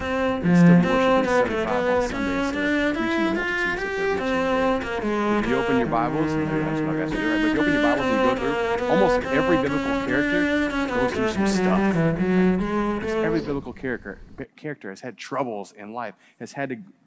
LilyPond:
\new Staff \with { instrumentName = "cello" } { \time 4/4 \tempo 4 = 143 c'4 f4 c'4 b8 a8 | b4 cis'4 d'4 e'4 | f'4 g'4 c'4. ais8 | gis4 ais4 dis2~ |
dis4 dis'4 d'4 c'4 | ais4 b4 c'4 cis'4 | d'4. cis'8 b8 a8 g8 fis8 | g8 e8 fis4 gis4 a4 | }